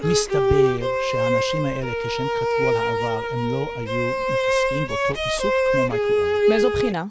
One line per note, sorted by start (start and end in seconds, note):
0.00 0.26 G#4
0.29 0.80 G4
0.80 1.81 C5
1.81 3.85 A#4
3.85 4.88 C5
4.88 5.14 C#5
5.15 5.38 D#5
5.38 5.90 C5
5.90 6.92 G#4